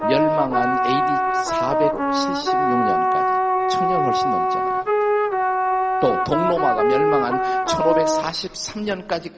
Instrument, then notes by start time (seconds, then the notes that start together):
trombone
0.00 D#4
0.53 F#4
1.46 E4
1.69 D#4
1.97 C#4
2.45 F#4
4.86 G#4
5.31 F#4
6.31 E4
6.56 F#4
6.77 G#4
7.30 F#4
7.66 E4
7.77 D#4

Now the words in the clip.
멸망한 AD 476년까지 천년 훨씬 넘잖아요. 또 동로마가 멸망한 1543년까지